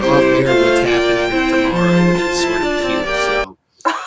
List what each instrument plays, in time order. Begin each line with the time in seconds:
0.00 cello C3, viola E4, violin G4 C5
0.45 cello A3, viola F4, violin C5 F5
0.84 cello A#3, violin D5 G5
1.30 cello C4, viola E4, violin C5
1.71 cello F3, viola F4, violin A5
2.17 cello F4
2.41 cello E4
2.61 cello D4, violin D5
2.82 cello C4
3.04 cello A#3, viola G4, violin G5